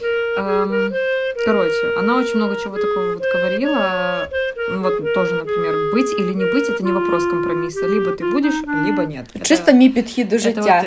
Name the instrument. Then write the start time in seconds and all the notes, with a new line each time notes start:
clarinet
0.00 A#4
0.44 G#4
0.69 A#4
0.90 C5
1.35 A#4
2.72 G#4
3.19 C5
3.62 C#5
4.31 C5
4.56 A#4
4.80 G#4
5.01 A#4
5.44 G#4
6.36 A#4
6.81 F4
7.72 G4
8.18 F4
8.39 D#4
8.63 D4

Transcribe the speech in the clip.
Эм, Короче, она очень много чего такого вот говорила. Ну, Вот тоже, например, быть или не быть это не вопрос компромисса. Либо ты будешь, либо нет. Это- Чисто мій підхід до Это життя.